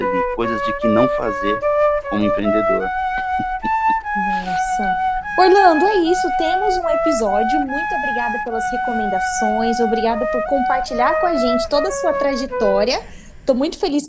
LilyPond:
\new Staff \with { instrumentName = "flute" } { \time 4/4 \tempo 4 = 149 b'4 cis''4 d''4 cis''4 | d''4 cis''8 d''8 e''4 fis''4~ | fis''4 a''4 gis''4 fis''4~ | fis''4 gis''2 fis''4~ |
fis''4 e''4 fis''4 gis''4~ | gis''4 fis''2.~ | fis''4 dis''4 fis''4 dis''4 | e''4 dis''8 cis''4. b'4 | }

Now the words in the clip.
ali, coisas de que não fazer como empreendedor. Nossa. Orlando, é isso. Temos um episódio. Muito obrigada pelas recomendações. Obrigada por compartilhar com a gente toda a sua trajetória. Estou muito feliz